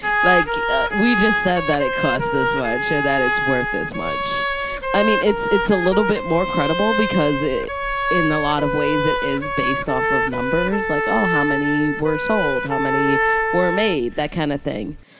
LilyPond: \new Staff \with { instrumentName = "oboe" } { \time 4/4 \tempo 4 = 137 gis'4 ais'4 gis'4. cis''8 | c''4 ais'4 gis'2~ | gis'4 cis''2 c''4 | ais'4 gis'8 ais'8 c''2~ |
c''4. cis''2 b'8~ | b'4. cis''4 a'4 b'8~ | b'8 a'2. b'8~ | b'4 a'2. | }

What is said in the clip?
Like uh, we just said that it costs this much or that it's worth this much. I mean, it's it's a little bit more credible because it in a lot of ways it is based off of numbers like oh how many were sold how many were made that kind of thing.